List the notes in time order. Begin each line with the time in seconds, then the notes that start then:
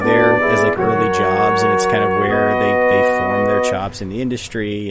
0.00 B3 D4 F#4 D5
0.39 E4 G#4
0.76 F#3 F#4 A#4 C#5
2.28 B3 B4 D#5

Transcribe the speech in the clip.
there as like Mm-hmm. early jobs and it's kind of where they, they form their chops in the industry.